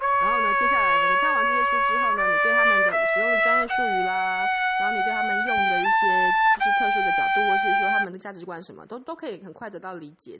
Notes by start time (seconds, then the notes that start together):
0.00 C#5
2.17 D5
2.91 E5
3.69 F#5
5.47 G5
5.83 A5
6.59 G5